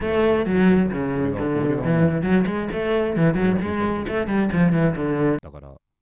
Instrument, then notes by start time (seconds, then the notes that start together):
cello
0.00 A3
0.45 F#3
0.91 C#3
1.38 D3
1.84 E3
2.22 F#3
2.46 G#3
2.72 A3
3.16 E3
3.34 F#3
3.61 G#3
4.08 A3
4.27 G3
4.52 F3
4.72 E3
4.96 D3